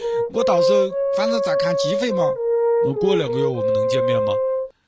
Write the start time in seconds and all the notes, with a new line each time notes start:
0.00 A#4
0.33 C5
0.89 C#5
2.07 C5
2.35 A#4
2.93 G#4
3.25 A#4
3.53 C5